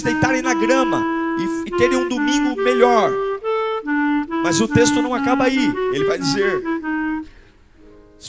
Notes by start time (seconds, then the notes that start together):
0.00 D#4
0.40 E4
1.68 F4
2.13 D4
2.55 G4
3.41 A4
3.83 D4
4.27 E4
4.66 D4
5.11 C#4
5.53 D4
5.73 F#4
5.95 G4
6.16 C#4
6.38 F#4
6.61 E4
6.79 D#4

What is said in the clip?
deitarem na grama e, e terem um domingo melhor. Mas o texto não acaba aí. Ele vai dizer: se